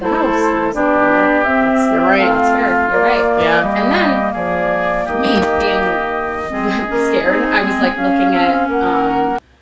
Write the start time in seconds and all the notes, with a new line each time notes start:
0.00 A3 E4 A4 C5
0.72 B3 D4 G4 D5
1.44 C4 E5
2.16 A3 F4 F5
2.91 A#3 D5
3.60 G3 G4 D#5
4.32 F3 G#4 D5
5.04 D#3 G4 D#5
6.49 G#3 C4 G#4
6.86 A#3 C#4
7.22 C4 D#4
7.59 G#3 C4
7.94 C#4 F5
8.33 C4
8.68 A#3 A#4 F#5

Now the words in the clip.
the house. And I was like, you know what? That's You're right. That's fair. You're right. Yeah. And then me being scared, I was like looking at um,